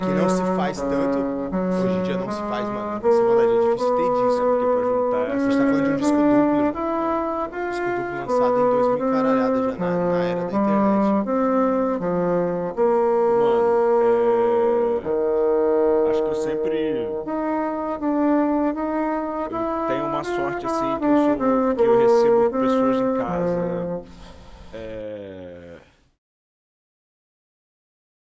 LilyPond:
\new Staff \with { instrumentName = "bassoon" } { \time 4/4 \tempo 4 = 80 fis4 cis4 fis4 gis4 | ais4 b2 cis'4 | d'4 e'4 f'4 b4 | c'4 f4 g4 c'4 |
f4 ais2. | dis2. dis'4 | d'4 dis'4 e'4 f'8 e'8 | d'8 c'8 ais4 c'4 f4 | }